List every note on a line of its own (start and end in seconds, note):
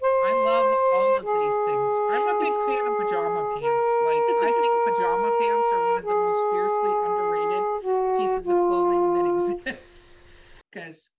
0.00 1.20 C5
1.22 3.61 G#4
3.61 6.01 A#4
6.02 7.80 G#4
7.80 8.40 F#4
8.41 9.61 F4